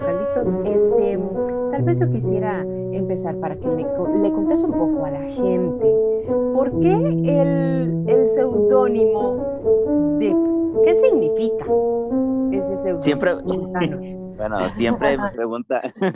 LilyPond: \new Staff \with { instrumentName = "tuba" } { \time 4/4 \tempo 4 = 134 cis'4 fis8 gis8 ais8 fis8 b4 | b,4 fis2. | b8 cis'8 dis'4 e'8 dis'8 cis'4 | b4 a4 b4 e4~ |
e2 a4 gis4 | a8 b8 cis'8 a8 d'4 e'4 | a2 ais4 c'4 | cis'2 fis2 | }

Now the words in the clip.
Carlitos, este, tal vez yo quisiera empezar para que le, le contes un poco a la gente ¿Por qué el, el seudónimo DIP? ¿Qué significa ese seudónimo? Siempre, bueno, siempre me pregunta,